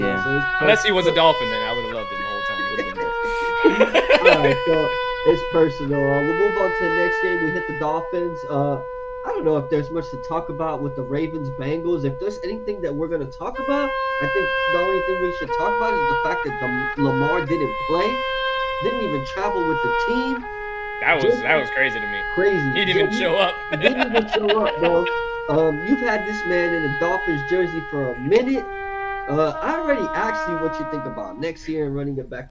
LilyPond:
\new Staff \with { instrumentName = "oboe" } { \time 4/4 \tempo 4 = 61 fis'4 b'4 cis''4 ais'4 | b'2 a'2 | b'1~ | b'4.~ b'16 c''2 ais'16~ |
ais'8. gis'8 ais'8 c''2 ais'16~ | ais'8. gis'2.~ gis'16~ | gis'4 ais'4 gis'2~ | gis'4 g'4 dis'2 | }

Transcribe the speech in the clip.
Yeah. So Unless he was a Dolphin, then I would have loved him the whole time. It would have been great. All right, so it's personal. Uh, we'll move on to the next game. We hit the Dolphins. Uh, I don't know if there's much to talk about with the Ravens Bengals. If there's anything that we're going to talk about, I think the only thing we should talk about is the fact that the Lamar didn't play, didn't even travel with the team. That was that was crazy to me. Crazy. He didn't even show up. didn't even show up, bro. Um, you've had this man in a Dolphins jersey for a minute. Uh, I already asked you what you think about next year and running it back